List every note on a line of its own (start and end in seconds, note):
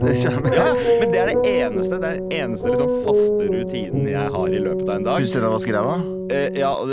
0.00 0.43 B2
0.44 0.84 B3
0.84 1.28 A#3
1.32 1.72 B3
1.72 2.59 F#3
2.62 3.03 B3
3.03 3.46 G#3
3.46 3.90 F#3
3.92 4.35 C#3
4.35 6.75 F#3